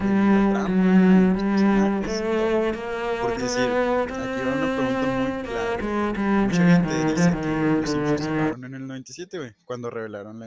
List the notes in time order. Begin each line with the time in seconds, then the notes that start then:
0.00 G3
0.67 F#3
1.35 G3
2.06 A3
2.73 A#3
3.40 B3
4.09 C4
5.44 A#3
5.80 G#3
6.15 G3
6.51 F3
6.83 D#3
7.16 F3
7.32 D#3
7.85 D3
8.19 D#3